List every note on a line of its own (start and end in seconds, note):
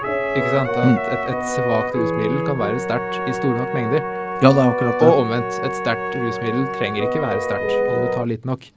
0.00 0.35 C#4
0.00 0.63 G#4
0.00 1.29 C#5
0.00 0.65 E5
0.35 0.65 B3
0.65 1.29 A#3
0.65 1.92 F#4
0.65 0.97 F#5
0.97 1.28 E5
1.29 1.93 B3
1.29 2.55 B4
1.29 1.93 D#5
1.92 2.57 E3
1.92 2.55 G#4
1.92 4.46 C#5
2.55 4.48 F#3
2.55 7.63 F#4
2.55 4.44 A#4
4.45 5.07 B3
4.45 5.08 B4
4.45 5.09 D5
5.07 6.96 F#3
5.07 6.98 A#4
5.07 6.98 C#5
6.98 7.28 B3
6.98 7.92 B4
6.98 8.25 D#5
7.28 7.60 A#3
7.61 7.92 G#3
7.61 8.25 B3
7.92 8.25 F#3
7.92 8.24 A#4